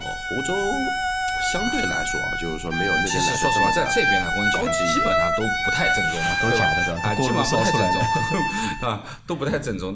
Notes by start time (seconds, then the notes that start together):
0.00 F#5
2.70 G5
3.09 A5
3.85 G5
4.23 F#5
4.65 E5
5.40 F#5
6.15 G5
6.96 A5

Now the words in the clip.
湖州相对来说啊，就是说没有那其边来的实说实话，在这边的温泉基本上都不太正宗，都假的基本上不太烧出来正的宗啊，都不太正宗。